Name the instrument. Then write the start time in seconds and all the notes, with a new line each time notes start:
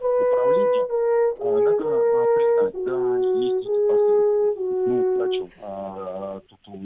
horn
0.00 B4
0.89 A#4
1.38 G#4
1.80 A#4
2.74 F#4
3.64 G#4
4.55 F#4